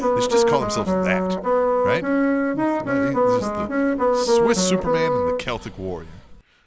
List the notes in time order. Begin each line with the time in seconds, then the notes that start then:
0.00 B3
0.30 A#3
0.60 G#3
0.85 F#3
1.43 B3
2.01 C#4
2.56 D#4
2.84 C#4
3.13 B3
3.40 G#3
3.68 C#4
3.98 B3
4.26 A#3
4.55 F#3
4.83 B3